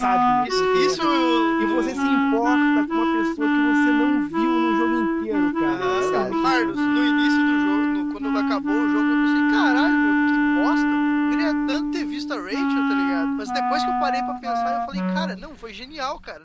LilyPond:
\new Staff \with { instrumentName = "clarinet" } { \time 4/4 \tempo 4 = 125 b4 fis'4 e'2 | cis'4 d'4 e'4 d'4~ | d'4 e'2 d'8 e'8 | fis'4 e'4 d'2~ |
d'4 cis'4 d'2~ | d'1~ | d'2 cis'2 | b2 ais4 fis4 | }